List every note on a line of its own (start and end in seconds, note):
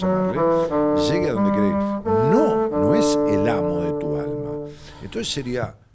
0.00 0.34 F#3
0.34 0.68 E3
0.69 1.34 D3
1.34 2.01 G3
2.04 2.70 A3
2.70 4.72 D3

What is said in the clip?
llamarle, llegue a donde quiere ir. No, no es el amo de tu alma. Entonces sería,